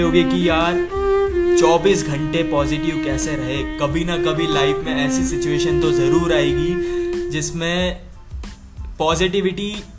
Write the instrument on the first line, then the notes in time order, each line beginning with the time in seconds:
viola
0.00 C4
0.41 D#4
0.65 F4
0.90 G4
1.31 F4
1.78 D#4
4.12 F4
4.36 G4
4.85 C4
5.29 F4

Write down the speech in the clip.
होगे कि यार 24 घंटे पॉजिटिव कैसे रहे? कभी ना कभी लाइफ में ऐसी सिचुएशन तो ज़रूर आएगी जिसमें पॉजिटिविटी